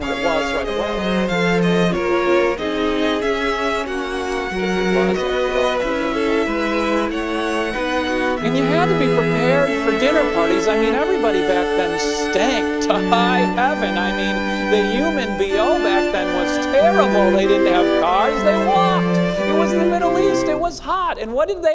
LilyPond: <<
  \new Staff \with { instrumentName = "violin" } { \time 4/4 \tempo 4 = 93 f''4 dis''4 f''8 dis''8 cis''4 | dis''4 e''4 fis''2 | dis''4 e''2 fis''4~ | fis''4 e''2.~ |
e''4 fis''2. | a''4 g''2. | a''4 g''2 c''8 d''8 | e''4 d''2 c''4 | }
  \new Staff \with { instrumentName = "violin" } { \time 4/4 cis''4 c''2 ais'4 | gis'2 fis'4 ais'4 | b'4. a'8 b'4 cis''4 | b'8 fis'8 gis'2 a'4~ |
a'1~ | a'4 b'2. | d''2 b'4 g'4 | c''2 b'4 g'4 | }
  \new Staff \with { instrumentName = "viola" } { \time 4/4 gis'2 a'4 f'4 | dis'4 cis'2 fis'4~ | fis'4 e'2. | dis'4 b2 cis'8 d'8 |
e'8 cis'8 d'2.~ | d'1 | f'4 d'4 g'8 f'8 e'4 | a'2 g'8 f'8 e'4 | }
  \new Staff \with { instrumentName = "cello" } { \time 4/4 cis'4 gis8 fis8 f4 ais4 | c'4 cis'4 ais4 fis4 | b4 cis'4 gis4 a4 | b4 e2 a8 b8 |
cis'8 a8 d'2. | fis4 g2. | d'4 b4 g4 c'8 b8 | a8 g8 f4 g4 c4 | }
>>